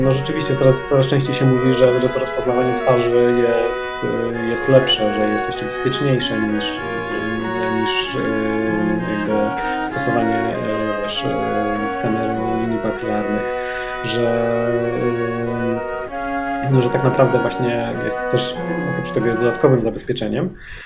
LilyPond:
<<
  \new Staff \with { instrumentName = "flute" } { \time 4/4 \tempo 4 = 97 cis''2 dis''4 e''4 | fis''8 e''8 dis''2 cis''4 | fis''4 gis''2. | ais''4 gis''2 fis''4 |
f''4 dis''4 f''4 fis''4~ | fis''8 e''8 dis''2. | cis''4 dis''4 f''4 fis''4~ | fis''4 dis''4 cis''2 | }
  \new Staff \with { instrumentName = "oboe" } { \time 4/4 ais'2 b'2 | cis''4 b'2 gis'4 | cis''4 dis''4 cis''2~ | cis''2~ cis''8 c''8 ais'4 |
gis'8 ais'8 c''4 cis''2 | b'8 ais'8 b'2. | cis''4 b'8 ais'8 gis'4 ais'4~ | ais'4 fis'4 gis'4 fis'4 | }
  \new Staff \with { instrumentName = "cello" } { \time 4/4 fis'2. gis'4 | fis'2. f'4 | fis'2 f'8 dis'8 f'4 | fis'4 f'4. dis'8 cis'8 dis'8 |
f'8 fis'8 gis'2 cis'4 | fis'1~ | fis'2 cis'2~ | cis'4 b2 ais4 | }
  \new Staff \with { instrumentName = "double bass" } { \time 4/4 fis2 b8 ais8 gis4 | ais4 b2~ b8 cis'16 b16 | ais4 b8 gis8 cis'8 b8 ais8 gis8 | fis4 cis'4 f4 ais8 c'8 |
cis'4 gis4 cis'8 b8 ais8 gis8 | fis4 b2. | ais4 b4 cis'4 fis4~ | fis4 b4 f4 fis4 | }
>>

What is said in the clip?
No rzeczywiście teraz coraz częściej się mówi, że, że to rozpoznawanie twarzy jest, jest lepsze, że jest jeszcze bezpieczniejsze niż, niż e, jakby stosowanie e, wiesz, skaneru linii papilarnych, że no, że tak naprawdę właśnie jest też oprócz tego jest dodatkowym zabezpieczeniem.